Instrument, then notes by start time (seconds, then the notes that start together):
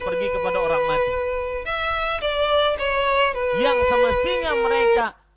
violin
0.00 B4
1.65 E5
2.21 D5
2.79 C#5
3.34 B4
4.48 A#4